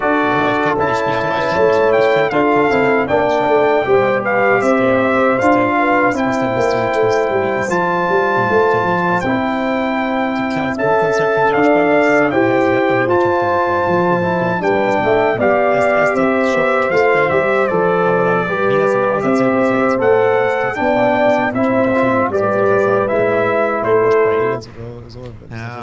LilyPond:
<<
  \new Staff \with { instrumentName = "trumpet" } { \time 4/4 \tempo 4 = 78 d''4 a''4. g''8 f''4 | g''4. f''8 e''4 f''4 | g''2 a''2 | g''2 a''4 f''4 |
g''4 a''2 g''4 | f''4 e''4 f''8 e''8 d''4~ | d''4 e''4 fis''4 g''4 | e''4 d''4 e''4 c''4 | }
  \new Staff \with { instrumentName = "horn" } { \time 4/4 a'4.~ a'16 b'16 cis''4 a'4 | d''4 c''8 b'8 c''4. b'8 | c''1~ | c''2 e''4 d''4 |
c''2. b'8 e''8 | d''4 c''2. | b'4 c''2 d''4 | c''4 b'2 a'4 | }
  \new Staff \with { instrumentName = "trombone" } { \time 4/4 fis'4 e'2 f'8 e'8 | d'4 g'2 f'4 | e'2 f'2 | e'2 a'2 |
g'4 f'4. e'8 d'4 | g'2 f'8 g'8 a'4 | g'2 a'4 d'4 | e'8 f'8 g'4 e'2 | }
  \new Staff \with { instrumentName = "tuba" } { \time 4/4 d'4 cis'4 a4 d'8 c'8 | ais8 a8 g4 c'4 d'4 | c'8 ais8 a8 g8 f8 g8 a8 f8 | c'2 cis'4 d'4 |
e'4 f'4 f4 g8 a8 | b4 c'8 b8 a8 g8 f4 | g4 c'4 a4 b4 | c'4 g4 gis4 a4 | }
>>